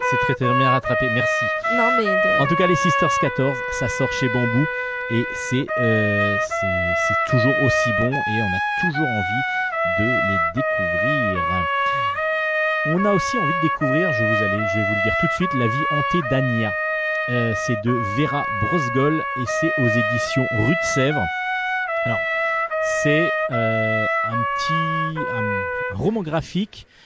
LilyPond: \new Staff \with { instrumentName = "trumpet" } { \time 4/4 \tempo 4 = 74 b'8 cis''8 dis''4 e''8 dis''8 cis''4 | b'2. dis''4 | e''4 dis''4 gis''4 fis''4 | e''4 dis''4 cis''4 dis''4 |
cis''4 dis''4 e''4 cis''4 | dis''2 cis''2 | dis''4 e''4 fis''4 e''4 | dis''4 e''4 cis''4 b'4 | }